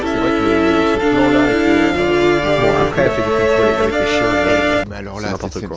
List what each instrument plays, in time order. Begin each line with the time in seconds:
0.00 cello C#4, viola E4, violin A4 E5
0.99 viola D4, cello D4, violin F5
1.51 viola E4
1.93 cello D3, viola F4, violin D5
2.43 viola G4
2.91 cello A3, viola A4, violin C#5 E5
3.89 cello D4, violin D5 F5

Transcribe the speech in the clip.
C'est vrai que le, le- ce plan-là était, euh, était- était- Bon, était après, cool. elle fait du kung-fu avec- avec les chiens. Et là, Et, et mais alors c'est là, cette, quoi.